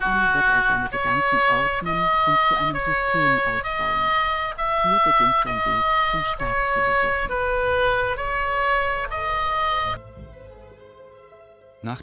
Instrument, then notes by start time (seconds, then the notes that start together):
oboe
0.00 F#4
0.92 C#5
1.85 D#5
2.73 C#5
3.63 D#5
4.57 E5
5.45 D#5
6.38 C#5
7.29 B4
8.17 C#5
9.10 D#5